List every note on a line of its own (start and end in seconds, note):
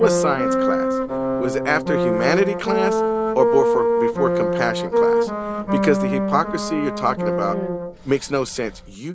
0.00 0.35 F3
0.35 1.07 C4
1.07 1.83 C3
1.84 2.60 F3
2.64 3.36 A3
3.36 4.12 A#3
4.14 4.90 F3
4.91 5.25 A#3
5.25 5.63 G#3
5.67 6.41 G3
6.41 7.16 G#3
7.16 7.92 F3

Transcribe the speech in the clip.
was science class? Was it after humanity class or before before compassion class? Because the hypocrisy you're talking about Mm. makes no sense. You